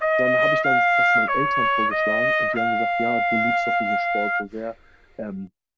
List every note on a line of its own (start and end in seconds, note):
0.00 0.64 D#5
0.64 1.27 F5
1.27 1.90 C#5
1.90 2.54 D#5
2.55 4.47 F5